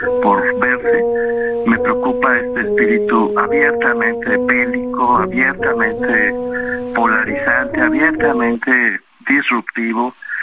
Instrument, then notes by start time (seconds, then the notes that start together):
tuba
0.02 B3
0.83 A#3
1.76 B3
2.61 G#3
3.46 A#3
4.26 B3
5.15 F#3
5.59 A#3
5.97 B3
7.29 C#4
7.72 D#4
8.19 A#3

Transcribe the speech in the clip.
por verse, me preocupa este espíritu abiertamente bélico, abiertamente polarizante, abiertamente disruptivo,